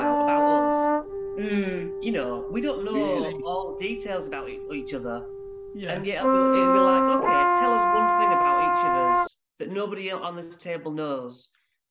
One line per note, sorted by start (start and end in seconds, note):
0.00 1.02 D4
1.02 6.19 G4
6.19 7.23 C4
7.25 9.27 F4